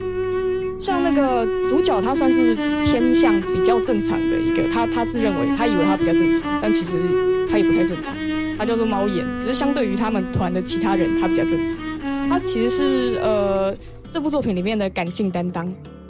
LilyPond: \new Staff \with { instrumentName = "viola" } { \time 4/4 \tempo 4 = 140 fis'2 cis'4 fis'4~ | fis'4 e'4 d'4 e'4 | fis'4 e'2. | cis'4 d'4 e'4 d'8 e'8 |
fis'4. e'4 dis'16 cis'16 dis'4 | b1~ | b4 e'2~ e'8 dis'8 | cis'4 fis'2. | }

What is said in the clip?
像那个主角，他算是偏向比较正常的一个，他他自认为他以为他比较正常，但其实他也不太正常，他叫做猫眼，只是相对于他们团的其他人，他比较正常。他其实是呃这部作品里面的感性担当，